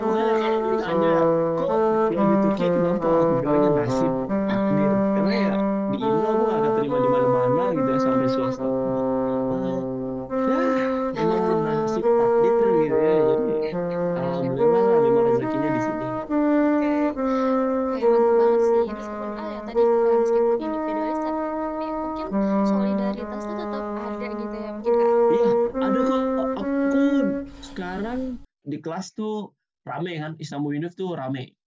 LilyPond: \new Staff \with { instrumentName = "bassoon" } { \time 4/4 \tempo 4 = 70 a4 e4 a8 g8 f8 e8 | d8 c8 g2 a4 | b4 c'4 c2 | c'4 a4 ais4 dis4 |
f4 ais4 dis'4 d'4 | c'4 ais4 gis4 ais4 | dis'2 g4 gis4~ | gis4 ais4 c'4 cis'4 | }